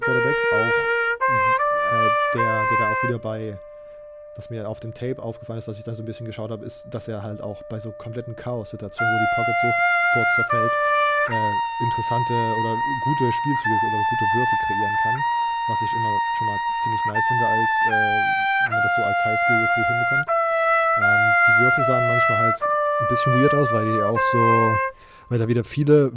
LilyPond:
\new Staff \with { instrumentName = "trumpet" } { \time 4/4 \tempo 4 = 77 ais'4. c''8 d''4 c''4 | d''1~ | d''2.~ d''8 f''8~ | f''4. d''4 ais''4.~ |
ais''4. a''2 ais''8~ | ais''2 a''4 g''4 | f''2 e''4 f''4 | e''4 d''2 c''4 | }